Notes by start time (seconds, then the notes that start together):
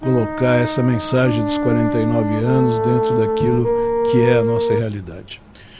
0.00 D#4
1.23 D4
2.43 A3
3.62 A#3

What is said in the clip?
colocar essa mensagem dos 49 anos dentro daquilo que é a nossa realidade.